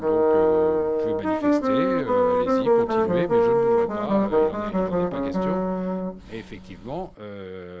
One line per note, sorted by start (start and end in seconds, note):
0.00 1.22 D#3
1.22 1.41 D#4
1.41 1.61 D4
1.61 2.02 C4
2.06 2.45 B3
2.45 2.64 C4
2.64 2.84 A#3
2.87 3.07 A3
3.07 3.27 F3
3.28 3.88 A#3
3.88 4.07 G#3
4.07 4.28 G3
4.30 4.50 D#3
4.51 4.72 G#3
4.72 4.90 F#3
4.90 5.10 F3
5.10 5.30 C#3
5.33 6.15 F#3